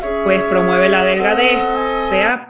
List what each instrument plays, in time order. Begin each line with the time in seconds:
0.00 bassoon C#4, clarinet G#4, oboe C#5, flute E5
1.15 bassoon C4, clarinet A4, oboe D#5, flute F#5
1.74 flute G#5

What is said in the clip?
pues promueve la delgadez, sea